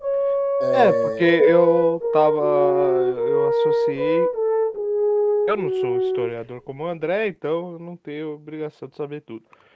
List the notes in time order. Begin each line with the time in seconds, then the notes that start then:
0.00 C#5
1.20 B4
2.00 A#4
2.40 F#4
3.17 A#4
3.96 B4
4.33 A4
4.74 G#4
5.53 F#4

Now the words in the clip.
É, é porque eu tava. Eu associei. Eu não sou historiador como o André, então eu não tenho obrigação de saber tudo.